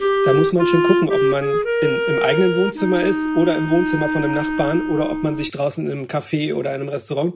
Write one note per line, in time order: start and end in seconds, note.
0.00 0.52 G4
0.56 1.07 F4
1.07 1.34 G4
1.39 1.64 G#4
1.64 2.74 A#4
2.74 5.49 D#4